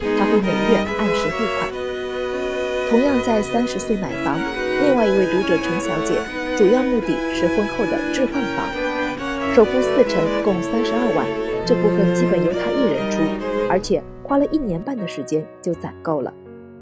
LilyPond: <<
  \new Staff \with { instrumentName = "violin" } { \time 4/4 \tempo 4 = 139 gis'4 dis''4 e''2 | dis''1~ | dis''4. e''8 fis''4. gis''8~ | gis''4. fis''2~ fis''8~ |
fis''16 gis''2. g''8.~ | g''4~ g''16 fis''8 e''8 d''4 e''8 d''16~ | d''16 cis''2~ cis''8. c''4~ | c''4 d''4 dis''4 c''4 | }
  \new Staff \with { instrumentName = "violin" } { \time 4/4 dis'4 ais'4 b'4 cis''4 | b'1~ | b'2 ais'8 b'4.~ | b'8 cis''2 b'4.~ |
b'2.~ b'16 ais'8.~ | ais'16 b'4 cis''4 b'4.~ b'16~ | b'16 a'2.~ a'8.~ | a'4 ais'2 gis'4 | }
  \new Staff \with { instrumentName = "viola" } { \time 4/4 b4 dis'4 gis'4 fis'4~ | fis'1~ | fis'4. e'4 fis'4 e'8~ | e'2~ e'8 dis'4.~ |
dis'16 e'2.~ e'8.~ | e'16 d'4 cis'4 fis'4 e'8.~ | e'2. f'4~ | f'2 dis'2 | }
  \new Staff \with { instrumentName = "cello" } { \time 4/4 gis4 g4 gis4 ais4 | b1~ | b4. cis'4 dis'4 e'8 | dis'8 cis'8 b8 a4 b4.~ |
b16 e'2 d'4 cis'8.~ | cis'16 b4 ais4 b8 a8 gis8.~ | gis16 a2~ a8. f4~ | f4 ais8 gis8 g4 gis4 | }
>>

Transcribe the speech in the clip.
他会每月按时汇款。同样在三十岁买房，另外一位读者陈小姐，主要目的是婚后的置换房，首付四成，共三十二万，这部分基本由她一人出，而且。花了一年半的时间就攒够了。